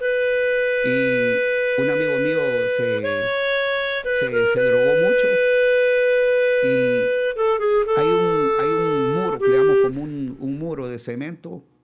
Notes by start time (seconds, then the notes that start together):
0.00 B4
3.02 C#5
4.04 B4
4.31 A#4
4.56 B4
7.36 A4
7.59 G#4
7.85 A4
9.40 G4